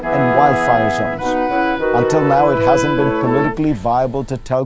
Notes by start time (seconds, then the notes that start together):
0.00 E3 B3 G#4 E5
1.17 B2 D#4 B4 F#5
1.48 C#3 E4
1.77 D#3 F#4 B4
2.07 A4
2.35 E3 E4 B4
2.94 A3 C#5
3.25 A4